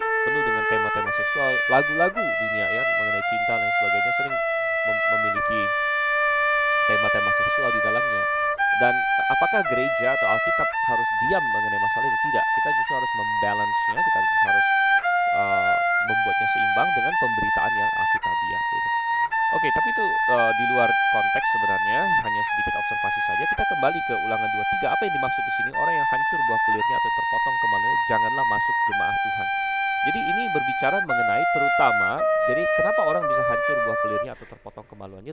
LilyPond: \new Staff \with { instrumentName = "trumpet" } { \time 4/4 \tempo 4 = 56 a'4 d''4 e''4 f''4 | e''4 d''2. | g''4 e''4 a''2 | ais''4 a''8 g''8 f''4 g''4 |
a''4 ais''4 a''4 g''4 | a''8. ais''16 gis''4 g''2 | a''4 ais''2 g''4~ | g''4 f''4 dis''4 d''4 | }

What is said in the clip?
penuh dengan tema-tema seksual, lagu-lagu dunia ya mengenai cinta dan sebagainya sering mem memiliki tema-tema seksual di dalamnya. Dan apakah gereja atau Alkitab harus diam mengenai masalah ini? Tidak. Kita justru harus membalance-nya, kita justru harus uh, membuatnya seimbang dengan pemberitaan yang Alkitabiah gitu. Oke, tapi itu uh, di luar konteks sebenarnya, hanya sedikit observasi saja. Kita kembali ke ulangan 23. Apa yang dimaksud di sini? Orang yang hancur buah pelirnya atau terpotong kemaluannya, janganlah masuk jemaah Tuhan. Jadi ini berbicara mengenai terutama, jadi kenapa orang bisa hancur buah pelirnya atau terpotong kemaluannya,